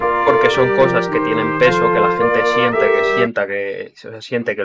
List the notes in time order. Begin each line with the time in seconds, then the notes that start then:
0.00 A#3 F4 A#4 D5
0.26 A3
0.52 G3 G4
0.80 F3
1.07 D#3 C5
1.64 F3 F4 A4
2.16 A#3 A#4 D5
2.71 A3 G4 E5
3.00 G3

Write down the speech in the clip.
porque son cosas que tienen peso, que la gente siente que sienta que siente que